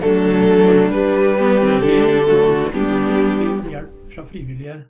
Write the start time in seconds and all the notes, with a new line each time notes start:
0.00 F#3 A3 D4 A4
0.89 G3 B4
1.37 B3 G4
1.60 C4
1.80 D3 D4 A4
2.26 A3 F#4
2.73 G3 B3 D4 G4